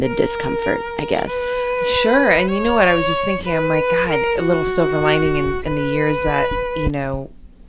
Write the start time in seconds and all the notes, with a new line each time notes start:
0.01 A#4
1.26 B4
2.48 C#5
3.45 B4
4.06 A#4
4.37 F#4
5.64 B4